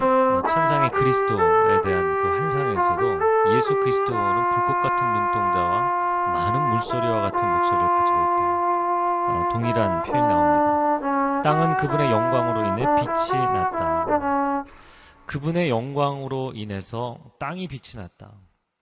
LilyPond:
\new Staff \with { instrumentName = "trombone" } { \time 4/4 \tempo 4 = 131 c'4 e'4 g'4 a'4 | g'2 f'8 g'8 a'4 | g'4 f'2.~ | f'2. e'4 |
f'1~ | f'4 e'4 d'2 | cis'4 fis'4 e'2 | d'8 e'8 fis'4 e'8. d'16 cis'4 | }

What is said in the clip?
어, 천상의 그리스도에 대한 그 환상에서도 예수 그리스도는 불꽃 같은 눈동자와 많은 물소리와 같은 목소리를 가지고 있다. 어, 동일한 표현이 나옵니다. 땅은 그분의 영광으로 인해 빛이 났다. 그분의 영광으로 인해서 땅이 빛이 났다.